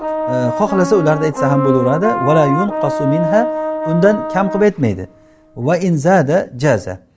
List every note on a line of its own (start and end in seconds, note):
0.00 0.65 D#4
0.65 1.32 C#4
1.35 2.02 C4
2.02 2.68 F4
2.68 4.68 D#4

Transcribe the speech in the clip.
E, xohlasa ularni aytsa ham bo'laveradi. Vala yunqasu minha undan kam qilib aytmaydi. Va inzada jaza.